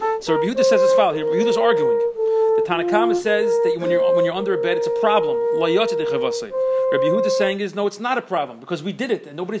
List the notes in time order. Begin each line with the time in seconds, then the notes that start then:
0.00 A4
0.26 A#4
0.55 C5
1.10 A#4
2.15 A4
2.70 F4
3.24 A#4
3.79 C5
4.36 A#4
6.50 C5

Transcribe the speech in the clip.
So Rabbi Huda says as follows. Rabbi Huda's arguing. The Tanakhama says that when you're, when you're under a bed, it's a problem. Rabbi Yehuda saying is, no, it's not a problem because we did it and nobody